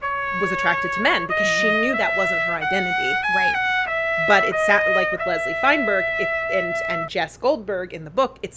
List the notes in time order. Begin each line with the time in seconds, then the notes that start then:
0.01 C#5
1.28 D#5
1.93 E5
2.60 F#5
3.23 G#5
3.54 F#5
3.87 E5
4.51 D#5
5.18 E5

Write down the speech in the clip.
was attracted to men because she knew that wasn't her identity. right But it's like with Leslie Feinberg it, and and Jess Goldberg in the book, it's